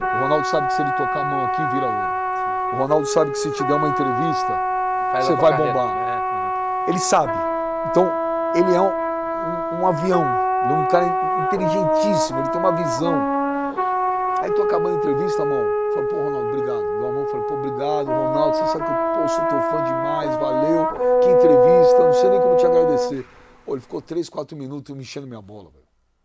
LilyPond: \new Staff \with { instrumentName = "trombone" } { \time 4/4 \tempo 4 = 83 fis'1 | gis'4 fis'2.~ | fis'2 e'2~ | e'2 fis'2 |
dis'4 e'4 cis'4 fis'4 | gis'1~ | gis'4 dis'4 e'2 | dis'4 b2. | }